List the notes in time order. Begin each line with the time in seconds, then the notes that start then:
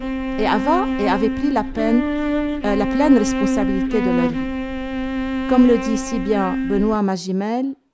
0.00 C4
1.76 D4
2.61 C4
3.90 B3
4.33 C4